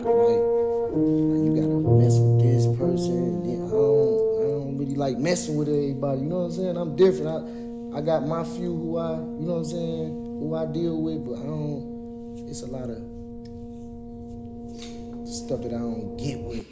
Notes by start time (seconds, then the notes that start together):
0.04 A#3
0.91 D#3
1.85 A#2
2.80 F3
3.69 A3
4.61 A#3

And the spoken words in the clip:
Mm-hmm. Like like you gotta mess with this person and then I don't I don't really like messing with everybody. You know what I'm saying? I'm different. I I got my few who I you know what I'm saying, who I deal with, but I don't it's a lot of stuff that I don't get with.